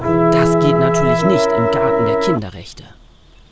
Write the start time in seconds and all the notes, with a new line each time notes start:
0.00 E3 E4 G#4 E5
1.18 C#4 A#4